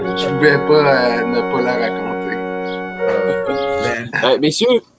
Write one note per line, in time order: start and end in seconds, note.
0.00 3.45 F#3
0.00 2.95 C#4
0.00 2.96 A#4
0.00 3.47 F#5
2.96 3.46 A#4
2.96 3.94 C#5
3.46 3.94 C#4
3.46 3.94 G#4
3.46 3.94 F5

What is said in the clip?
Je pouvais pas euh, ne pas la raconter. Euh, messieurs,